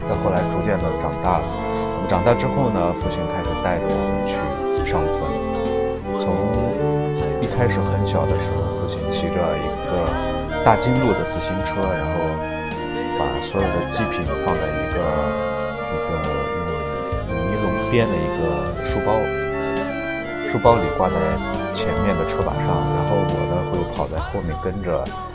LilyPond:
<<
  \new Staff \with { instrumentName = "violin" } { \time 4/4 \tempo 4 = 80 b'2 c''2 | d''4 b'4 g'4 a'4 | b'4 a'4 g'2 | d''4 dis''4 f''4 g''4~ |
g''8 gis''8 ais''4 gis''4 g''4 | f''2. g''4 | a''4 g''4 a''8 g''8 f''4 | e''8 f''16 g''16 e''4 d''2 | }
  \new Staff \with { instrumentName = "saxophone" } { \time 4/4 gis'2 a'2~ | a'4 g'2~ g'8 fis'8 | g'4 fis'4 d'2 | g'2 ais'2~ |
ais'2 c''8 d''8 dis''4~ | dis''4 d''2 c''4~ | c''8 d''8 e''2~ e''8 d''8~ | d''8 cis''16 d''16 cis''4 a'2 | }
  \new Staff \with { instrumentName = "horn" } { \time 4/4 e'1 | d'2 e'8 d'8 c'4 | d'4. c'8 b2~ | b4 c'4 d'4 dis'4~ |
dis'4 f'4 dis'8 f'8 g'8 dis'8 | c''4 ais'2 e'4 | f'4 g'4. e'8 f'8 a'8 | ais'8 e'8 a'8 g'8 f'2 | }
  \new Staff \with { instrumentName = "double bass" } { \time 4/4 e2 a4 g4 | fis4 g4 c'8 b8 a4 | g4 d4 g,2 | g4 c'4 ais4 dis'4~ |
dis'4 d'4 c'4 ais4 | a4 ais4. c'8 ais8 a8 | g8 f8 c'4 cis'4 d'4 | g4 a4 d2 | }
>>